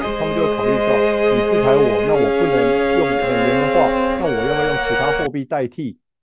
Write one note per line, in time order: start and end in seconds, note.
0.00 2.13 G#3
0.00 4.21 G#4
0.00 2.12 C5
0.00 2.11 D#5
2.12 3.19 C#4
2.12 5.27 C#5
2.12 4.24 F5
3.20 4.20 C4
4.20 5.25 A#3
4.20 5.27 A#4
4.20 5.27 F#5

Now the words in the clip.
他们就会考虑说：你制裁我，那我不能用美元的话，那我要不要用其他货币代替？